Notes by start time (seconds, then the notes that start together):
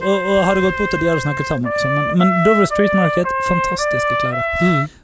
0.00 C5
1.64 D5
2.18 E5
2.69 D5
3.24 C5
3.77 D5
4.32 E5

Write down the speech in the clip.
Og, og hadde gått bort, og de hadde snakket sammen. Og sånn. men, men Dover Street Market, fantastiske klær der. Mm.